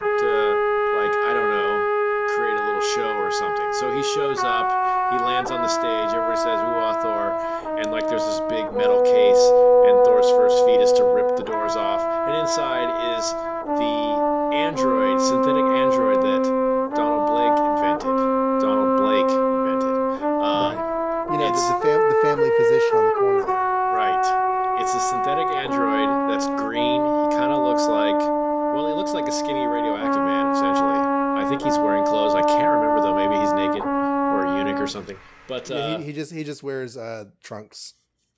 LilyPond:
\new Staff \with { instrumentName = "trombone" } { \time 4/4 \tempo 4 = 55 gis'1 | fis'4 e'2 dis'4 | b2~ b8 e'4.~ | e'8 d'4 c'2 d'8~ |
d'8 c'2 d'8 e'8 f'8 | a'8 ais'8 a'16 g'16 fis'2 cis'8~ | cis'8 d'2. cis'8~ | cis'4 d'2 cis'4 | }